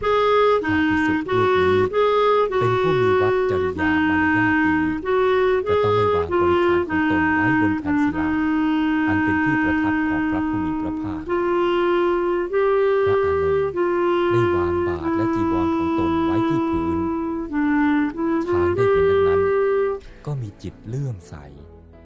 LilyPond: \new Staff \with { instrumentName = "clarinet" } { \time 4/4 \tempo 4 = 96 gis'4 dis'4 fis'4 gis'4 | fis'2 dis'2 | fis'4 gis'4 f'4 dis'4~ | dis'8 d'8 dis'2.~ |
dis'2 f'2 | g'2 f'2 | e'1 | d'4 e'8 f'8 g'2 | }